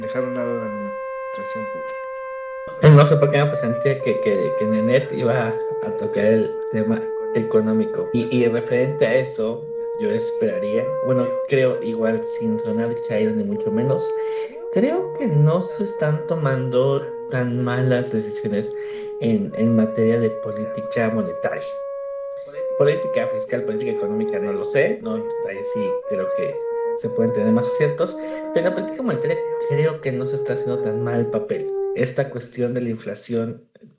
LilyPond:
\new Staff \with { instrumentName = "horn" } { \time 4/4 \tempo 4 = 60 c''2. d''4 | c''4 a'2.~ | a'4. ais'4 c''4 ais'8~ | ais'4. a'4 ais'4.~ |
ais'4. gis'2 cis''8~ | cis''2~ cis''8 c''4 gis'8~ | gis'4 ais'8 b'8 cis''8 ais'8 b'4 | dis'4 ais'4 gis'4. g'8 | }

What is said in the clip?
dejar a un lado la administración pública. No sé por qué me presentía que, que, que Nenet iba a tocar el tema económico. Y, y, referente a eso, yo esperaría, bueno, creo igual sin sonar chairo ni mucho menos, creo que no se están tomando tan malas decisiones en, en materia de política monetaria. Política fiscal, política económica, no lo sé, no, ahí sí creo que se pueden tener más aciertos, pero la política monetaria creo que no se está haciendo tan mal el papel. Esta cuestión de la inflación